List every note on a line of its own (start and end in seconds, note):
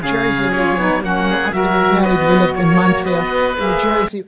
0.00 0.51 C#3
0.00 0.51 C#4
0.00 1.03 G#4
0.00 0.52 F5
0.51 0.77 C#4
0.51 0.79 F4
0.51 1.02 C#5
0.77 1.00 B3
0.77 1.01 D#4
1.00 1.51 A#3
1.00 1.50 C#4
1.00 1.29 F#4
1.00 1.52 F#5
1.29 1.55 G#4
1.50 2.04 F#3
1.50 3.53 F#4
1.50 2.01 A#4
1.50 2.03 E5
2.01 2.54 B3
2.01 2.52 B4
2.01 2.54 D#5
2.54 3.05 A#3
2.54 3.04 C#5
2.54 3.05 C#5
3.04 3.57 B3
3.04 4.06 B4
3.04 3.55 D#5
3.57 3.81 A#3
3.57 4.08 G#4
3.57 4.08 E5
3.81 4.07 G#3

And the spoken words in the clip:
Jersey living, when we after we married, we lived in Montville, New Jersey.